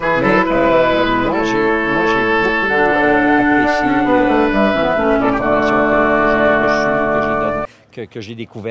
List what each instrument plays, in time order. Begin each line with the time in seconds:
0.00 bassoon E3, clarinet E4, oboe G#4, flute B4
0.22 bassoon F#3, oboe A4
0.45 bassoon G#3, oboe B4
0.70 bassoon E3
0.91 bassoon G#3
1.32 bassoon A3, oboe A4, flute C#5
2.67 bassoon D3, clarinet D4, flute F#5
3.62 bassoon D4
3.84 bassoon C#4
4.04 bassoon B3, oboe B4
4.27 bassoon A3
4.52 bassoon G3, flute E5
4.73 bassoon E3, clarinet C#4
4.82 clarinet B3
4.96 bassoon A3, clarinet C#4
5.18 bassoon A2, oboe A4, flute D5
5.32 oboe G4
5.39 bassoon D3, clarinet A3, oboe F#4